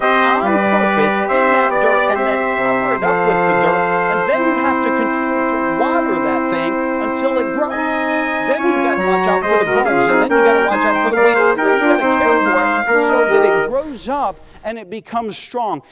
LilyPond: <<
  \new Staff \with { instrumentName = "trumpet" } { \time 4/4 \tempo 4 = 140 dis''4 d''2 e''4 | d''4 e''2 f''4~ | f''2 g''2~ | g''1~ |
g''2 gis''2~ | gis''4 ais''4 dis''4 f''4 | g''4 gis''8 g''8 f''4 g''4~ | g''4 f''4. dis''4. | }
  \new Staff \with { instrumentName = "trumpet" } { \time 4/4 c''4 b'2 c''4 | d''4 c''2.~ | c''1~ | c''1~ |
c''2 dis''2 | cis''2 c''8 ais'8 gis'4 | ais'4 c''4 d''8 c''8 ais'4 | c''2 ais'2 | }
  \new Staff \with { instrumentName = "saxophone" } { \time 4/4 g'1~ | g'2. a'4~ | a'2 e'2~ | e'1~ |
e'2 dis'2 | f'4 fis'4 gis'8 fis'8 f'8 dis'8 | cis'4 dis'4 ais'8 gis'8 g'8 f'8 | dis'2 d'4 g'4 | }
  \new Staff \with { instrumentName = "bassoon" } { \time 4/4 c'4 g2 c'4 | b4 c'4 c4 f4~ | f2 c'2~ | c'1~ |
c'1 | cis'4 fis4 gis4 cis'8 c'8 | ais4 gis4 ais4 dis'8 d'8 | c'8 ais8 gis4 ais4 dis4 | }
>>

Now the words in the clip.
on purpose in that dirt and then cover it up with the dirt, and then you have to continue to water that thing until it grows. Then you've got to watch out for the bugs, and then you've got to watch out for the weeds, and then you've got to care for it so that it grows up and it becomes strong.